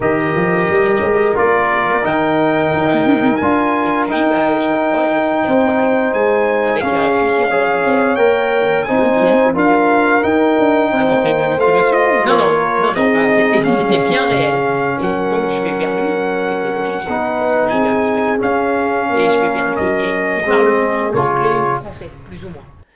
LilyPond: <<
  \new Staff \with { instrumentName = "trumpet" } { \time 4/4 \tempo 4 = 88 dis''2 d''4 g''4~ | g''4 gis''4 g''2~ | g''4 gis''4 f''2 | g''4 gis''4 f''4 g''4~ |
g''4 f''8 dis''8 cis''4 dis''4 | f''2 fis''2~ | fis''2 gis''4 f''4~ | f''4 dis''2 cis''4 | }
  \new Staff \with { instrumentName = "horn" } { \time 4/4 ais'1~ | ais'1 | c''2 gis'4 cis''4~ | cis''4 c''4 ais'2 |
c''2 ais'4 gis'4~ | gis'2 ais'2~ | ais'4 b'4 gis'2 | ais'2 gis'2 | }
  \new Staff \with { instrumentName = "trombone" } { \time 4/4 g'2 f'4 dis'4~ | dis'4 f'4 dis'2~ | dis'2 cis'4 gis'4 | ais'4 dis'4 f'4 dis'4~ |
dis'4 f'2 dis'4 | cis'1~ | cis'4 dis'2 cis'4~ | cis'2 c'4 f'4 | }
  \new Staff \with { instrumentName = "tuba" } { \time 4/4 dis8 f8 g8 gis8 ais4 dis4 | dis'4 d'4 dis'2 | c'4 gis4 cis'4. c'8 | ais4 c'4 d'4 dis'8 d'8 |
c'8 ais8 a4 ais4 c'4 | cis'4 cis4 fis2~ | fis4 b4 c'4 cis'4 | ais4 fis4 gis4 cis4 | }
>>